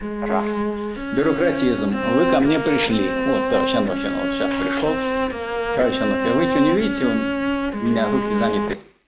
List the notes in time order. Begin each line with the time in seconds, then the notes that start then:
0.00 G#3
0.96 C#4
1.93 C4
2.45 A#3
2.89 C4
3.87 C#4
4.84 C4
5.30 A#3
5.82 C4
6.80 C#4
7.72 G#3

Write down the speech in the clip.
Раз. Бюрократизм. Вы ко мне пришли. Вот, товарищ Анохин, вот сейчас пришел. Товарищ Анохин, вы что, не видите, у меня руки заняты.